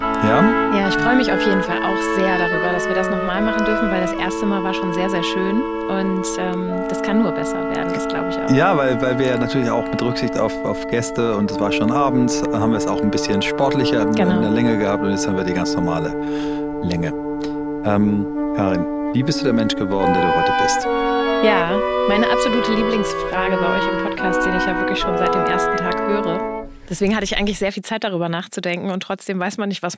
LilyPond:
<<
  \new Staff \with { instrumentName = "flute" } { \time 4/4 \tempo 4 = 72 a'4. b'8 cis''4 dis''4 | e''4 cis''2. | e''1~ | e''4.~ e''16 fis''2~ fis''16~ |
fis''1~ | fis''1 | g''4 fis''8 e''8 d''4 cis''4~ | cis''4 b'4 gis'4 a'4 | }
  \new Staff \with { instrumentName = "oboe" } { \time 4/4 e'4 fis'8 gis'8 a'2 | b'4 a'2.~ | a'1~ | a'1~ |
a'1~ | a'1 | b'4 cis''4 b'2 | ais'4 fis'4 e'2 | }
  \new Staff \with { instrumentName = "clarinet" } { \time 4/4 cis'4 d'4 e'4 fis'4 | e'1 | cis'1~ | cis'4.~ cis'16 d'2~ d'16~ |
d'1~ | d'1~ | d'4 cis'4 fis'4 g'4 | fis'8 e'8 dis'4 b4 a4 | }
  \new Staff \with { instrumentName = "bassoon" } { \time 4/4 a,4 a2 gis8 fis8 | gis4 a2.~ | a1~ | a4.~ a16 d2~ d16~ |
d1~ | d2 d'4 cis'4 | b4 ais4 b4 e4 | fis4 b,4 e4 cis4 | }
>>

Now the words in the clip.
Ja? Ja, ich freue mich auf jeden Fall auch sehr darüber, dass wir das nochmal machen dürfen, weil das erste Mal war schon sehr, sehr schön und ähm, das kann nur besser werden, das glaube ich auch. Ja, weil, weil wir ja natürlich auch mit Rücksicht auf, auf Gäste und es war schon abends, haben wir es auch ein bisschen sportlicher genau. in der Länge gehabt und jetzt haben wir die ganz normale Länge. Ähm, Karin, wie bist du der Mensch geworden, der du heute bist? Ja, meine absolute Lieblingsfrage bei euch im Podcast, den ich ja wirklich schon seit dem ersten Tag höre, Deswegen hatte ich eigentlich sehr viel Zeit darüber nachzudenken und trotzdem weiß man nicht, was